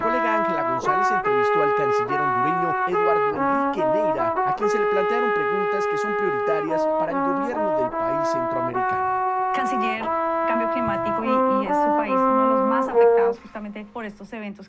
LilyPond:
\new Staff \with { instrumentName = "trombone" } { \time 4/4 \tempo 4 = 144 e'2 fis'4 gis'4~ | gis'4 fis'2 gis'4 | cis'4 dis'4 e'8 fis'8 gis'4~ | gis'1 |
dis'4 cis'4 dis'4 e'4~ | e'4 fis'2. | e'2. c'4 | d'4 c'2 ais4 | }